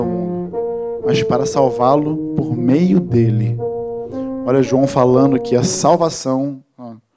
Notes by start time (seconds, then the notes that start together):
0.00 F3
0.52 A#3
1.01 A3
1.53 A#3
2.06 D#3
2.56 F3
3.09 A#2
3.58 A#3
4.11 C4
4.63 C#4
5.11 A#3
5.63 F#3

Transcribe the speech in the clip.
o mundo, mas para salvá-lo por meio dele. Olha João falando que a salvação,